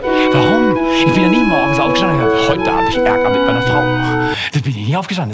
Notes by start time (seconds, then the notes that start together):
0.00 D#4 F#4 B4 F#5
0.74 E4 G#5
1.12 D#4
1.46 C#4 C#5
1.85 B3
2.19 A3 F#5
2.53 F#3 A4 G#5
2.76 A5
2.92 B3 B4 F#5
3.26 C#4
3.63 B2 D#4
4.04 A4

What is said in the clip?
Warum? Ich bin ja nie morgens aufgestanden und gesagt, heute habe ich Ärger mit meiner Frau. Das bin ich nie aufgestanden.